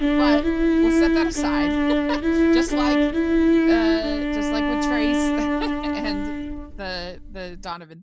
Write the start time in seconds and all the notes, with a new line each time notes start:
0.00 D4
0.43 E4
1.36 D4
2.22 E4
2.70 D4
3.13 E4
4.02 D4